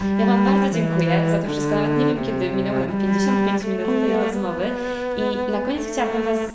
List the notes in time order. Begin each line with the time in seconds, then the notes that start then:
0.00 G3
0.72 E3
1.47 D3
2.16 C3
2.89 G3
3.61 A3
4.33 B3
5.76 A3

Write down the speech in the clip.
ja Wam bardzo dziękuję za to wszystko. Nawet nie wiem, kiedy minęło nam 55 minut O tej rozmowy. I na koniec chciałabym Was